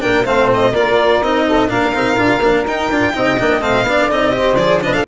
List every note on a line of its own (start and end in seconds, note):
0.00 0.25 A#3
0.00 0.24 D4
0.00 0.24 A#4
0.00 0.25 G5
0.25 0.72 A3
0.25 0.73 C4
0.25 0.73 C5
0.25 0.49 F5
0.53 0.75 D#5
0.72 1.20 A#3
0.72 1.22 F4
0.72 1.46 A#4
0.72 1.22 D5
1.21 1.69 C4
1.21 1.68 D#4
1.21 1.69 D#5
1.47 1.69 A4
1.68 1.94 A#3
1.68 1.92 D4
1.68 3.13 A#4
1.68 2.65 F5
1.94 2.17 C4
1.94 2.16 D#4
2.16 2.40 D4
2.16 2.40 F4
2.40 2.64 A#3
2.40 2.66 D4
2.67 2.90 D#4
2.67 2.91 D#4
2.67 3.62 G5
2.90 3.14 D4
2.90 3.13 F4
3.13 3.39 C4
3.13 3.37 D#4
3.13 3.87 D#5
3.39 3.60 A#3
3.39 3.61 D4
3.60 3.82 A3
3.60 3.85 C4
3.60 4.09 F5
3.82 4.06 B3
3.82 4.10 D4
3.82 4.35 D5
4.10 4.57 C4
4.10 4.31 D#4
4.10 4.55 D#5
4.31 4.55 G4
4.31 4.83 C5
4.55 5.04 F3
4.55 4.81 G#4
4.55 4.79 D5
4.81 5.04 D4
4.81 4.94 B4
4.81 4.93 D#5
4.93 5.04 A4
4.93 5.04 F5